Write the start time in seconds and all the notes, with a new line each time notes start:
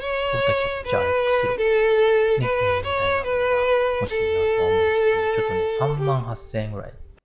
0.00 C#5
0.84 B4
1.57 A4
2.41 B4
2.83 C#5
3.23 B4
4.09 A4
5.97 G4